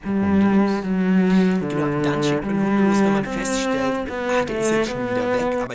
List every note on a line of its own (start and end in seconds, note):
0.04 0.82 G3
0.82 1.61 F#3
1.61 2.42 D3
2.43 3.24 G3
3.25 4.06 C4
4.08 4.47 B3
4.47 4.87 A3
4.87 5.67 B3